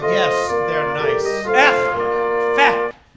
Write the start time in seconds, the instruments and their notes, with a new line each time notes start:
0.00 tuba A3, trombone F4, horn C5, trumpet D#5
0.48 tuba A#3, horn A#4, trumpet D5
0.99 tuba A3, trombone G4
1.22 tuba G3, trumpet D#5
1.44 tuba A3, trombone F4, horn C5, trumpet F5
1.94 tuba A#3, horn A#4, trumpet D5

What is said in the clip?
yes, they're nice. Ugh, fat.